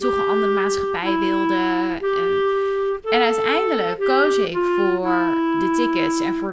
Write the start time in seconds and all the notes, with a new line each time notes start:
0.00 G4
1.02 E4
1.99 G4
3.03 A4
3.98 G4
4.51 F4
5.01 E4